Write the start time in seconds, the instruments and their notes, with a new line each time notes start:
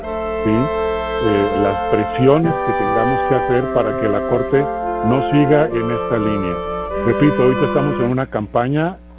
0.00 bassoon A3, clarinet A4, oboe C5, flute E5
1.22 flute F5
2.41 bassoon B3, clarinet G4, oboe D5, flute G5
3.58 bassoon C4, oboe C5, flute E5
4.49 bassoon A3, flute F5
4.82 clarinet F4
5.69 bassoon F3, clarinet A4, flute D5
6.89 bassoon G3, clarinet G4, oboe B4
7.51 clarinet F4